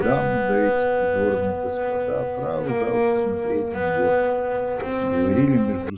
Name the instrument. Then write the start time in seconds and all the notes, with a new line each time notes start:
double bass
0.00 B3
2.67 A#3
3.74 B3
4.81 C4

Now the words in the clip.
даму, да эти придворные господа. Право, жалко смотреть на него. Говорили между